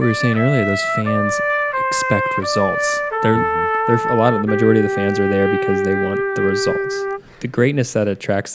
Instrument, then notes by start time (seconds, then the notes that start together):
trumpet
0.00 D5
0.35 E5
1.05 D5
1.72 C5
2.42 D5
3.11 A4
4.47 G4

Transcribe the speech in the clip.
we were saying earlier. Those fans expect results. They're Mm-hmm. they're a lot of the majority of the fans are there because they want the results. The greatness that attracts